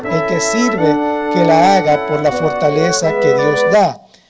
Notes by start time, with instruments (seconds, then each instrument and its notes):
0.00 tuba C#4, trombone E4, horn A4, trumpet E5
0.77 tuba D4, trombone D4, trumpet F#5
1.88 tuba C#4, trombone E4
2.26 tuba B3, trombone F#4, horn D5
2.64 tuba A3, horn C#5
3.01 tuba G#3, trombone B3, horn B4, trumpet E5
3.38 trumpet D5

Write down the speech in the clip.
El que sirve, que la haga por la fortaleza que Dios da,